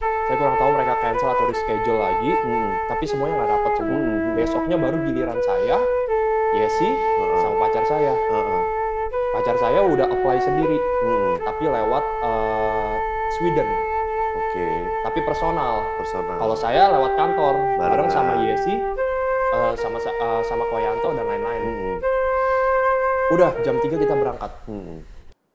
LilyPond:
\new Staff \with { instrumentName = "flute" } { \time 4/4 \tempo 4 = 79 a'4. b'8 a'2 | gis'4 e'2 b'4 | a'1 | b'4 fis'4 b'4 a'4~ |
a'1~ | a'2 g'2~ | g'4 c''4 ais'2~ | ais'4 c''2 ais'8 gis'8 | }